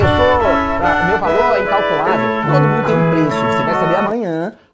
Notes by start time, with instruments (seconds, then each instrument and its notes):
0.00 double bass D4, trombone F#4, trumpet A4, clarinet D5
0.39 double bass C#4, trombone E4, clarinet E5
0.81 trombone D4, double bass D4, clarinet F#5
1.23 double bass G#3, trombone B3, trumpet B4, clarinet E5
1.64 trombone E4, clarinet D5
2.05 double bass A3, trumpet A4, clarinet C#5
2.43 double bass D3, trombone F#4, clarinet B4
2.86 double bass E3, trombone E4, trumpet G#4
3.27 double bass A3, trumpet A4, clarinet C#5
3.68 double bass F#3, trombone F#4, clarinet D#5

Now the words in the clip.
eu sou. Uh, meu valor é incalculável. Todo mundo tem um preço. Você vai saber amanhã